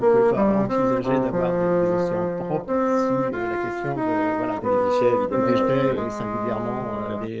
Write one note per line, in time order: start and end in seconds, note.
0.00 0.33 A#3
0.35 0.68 G3
0.68 1.01 C4
1.02 1.31 C3
1.31 2.63 F3
2.66 3.31 C4
3.31 3.95 F4
3.95 4.61 D#4
4.62 5.28 B3
5.29 5.95 C4
5.95 7.27 G#3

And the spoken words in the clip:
ne pouvez pas envisager d'avoir des, océans propres si euh, la question de, voilà, des, déchets, évidemment, déchets et singulièrement euh, des,